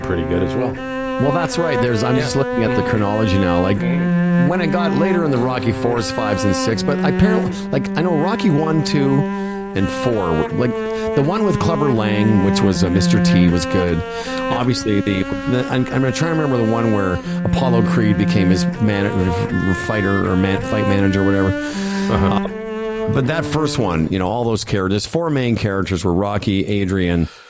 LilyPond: \new Staff \with { instrumentName = "cello" } { \time 4/4 \tempo 4 = 80 c4 c'4 b8 a8 b4 | c'4 f4 g4 c4 | c'4 fis4 g2~ | g4 c'8 ais8 a4 gis4 |
g4 f4 c'8 ais8 c'8 cis'8~ | cis'4 c'2 f4~ | f4 ais4 f'4 ais8 c'8 | d'4 g4 a4 d4 | }